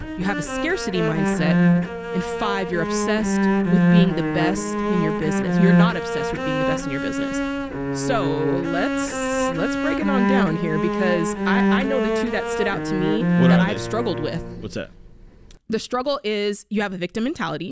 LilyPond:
\new Staff \with { instrumentName = "cello" } { \time 4/4 \tempo 4 = 132 dis'8 d'8 c'8 ais8 a8 g8 f4 | ais2 gis4 g4 | f4 dis4 gis4. g8 | f4 ais4 c'4 cis'4~ |
cis'4 cis2 cis'4 | c'4 cis'4 g4 gis4~ | gis4 g4 a4 ais4 | dis4 f4 ais,2 | }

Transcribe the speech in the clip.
you have a scarcity mindset. And five, you're obsessed with being the best in your business. You're not obsessed with being the best in your business. So let's let's break it on down here because I, I know the two that stood out to me What that I've they? struggled with. What's that? The struggle is you have a victim mentality.